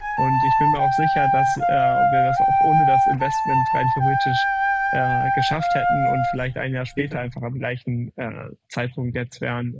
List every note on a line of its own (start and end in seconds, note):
0.00 0.17 G#5
0.17 0.77 A5
0.78 1.58 G5
1.58 2.35 F5
2.35 3.15 G5
3.19 3.99 A5
3.99 5.57 G5
5.57 6.37 F5